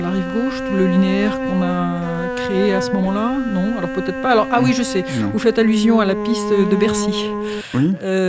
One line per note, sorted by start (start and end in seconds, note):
0.00 2.02 C4
2.02 3.04 B3
3.06 5.58 C4
5.58 7.61 G#3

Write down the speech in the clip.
la rive gauche, tout le linéaire qu'on a créé à ce moment-là. Non, alors peut-être pas. Alors ah oui, je sais. Vous faites allusion à la piste de Bercy, oui.